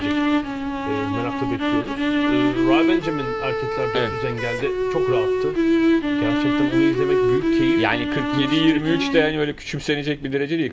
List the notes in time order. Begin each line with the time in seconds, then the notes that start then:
0.00 D4
0.43 C#4
1.59 D4
1.86 C#4
1.96 D4
2.54 E4
3.01 A4
4.37 B4
4.61 F#4
5.55 E4
6.01 D4
6.71 E4
6.93 F#4
7.41 E4
7.90 D4
8.84 C#4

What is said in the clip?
gerekecek. E, merakla bekliyoruz. E, Ray Benjamin erkekler 400 engelde çok rahattı. Gerçekten onu izlemek büyük keyif. Yani Müthiş 47-23 de yani öyle küçümsenecek bir derece değil.